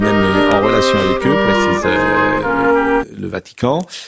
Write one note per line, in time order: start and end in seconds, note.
0.00 0.30 D#4
0.00 1.51 G4
0.00 0.62 A#4
0.00 1.20 D#5
0.32 0.60 D4
0.60 1.21 C4
0.60 1.20 C5
1.20 1.81 G3
1.20 1.80 A#4
1.20 1.82 D5
1.51 1.80 F4
1.80 2.41 G#3
1.80 2.41 D#4
1.80 2.41 G#4
1.80 2.41 C5
2.41 3.02 A#3
2.41 3.03 C#4
2.41 2.72 F4
2.41 3.02 A#4
2.74 3.03 G4